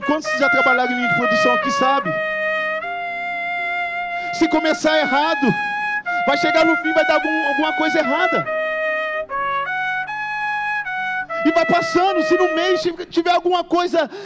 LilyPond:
\new Staff \with { instrumentName = "trumpet" } { \time 4/4 \tempo 4 = 149 cis''8 dis''8 f''4 fis''8 f''8 dis''4 | cis''4 dis''2 f''4~ | f''1 | fis''4 gis''2 f''4~ |
f''4 fis''4 gis''4 fis''4 | e''4 dis''2 cis''4 | fis''4 gis''2 fis''4 | e''2 dis''2 | }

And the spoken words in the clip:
quantos já trabalharam em linha de produção aqui sabe? Se começar errado, vai chegar no fim, vai dar algum, alguma coisa errada. E vai passando, se no mês tiver alguma coisa